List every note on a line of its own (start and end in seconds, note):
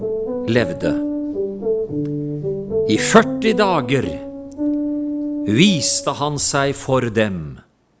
0.00 0.26 A3
0.26 0.53 B3
0.56 0.80 C#4
0.80 1.33 D4
1.33 1.60 G3
1.61 1.88 A3
1.89 2.42 D3
2.42 2.69 G3
2.70 2.95 A3
2.95 3.22 B3
3.22 3.48 C4
3.48 4.02 B3
4.03 4.56 C#4
4.56 5.64 D4
5.64 6.18 C#4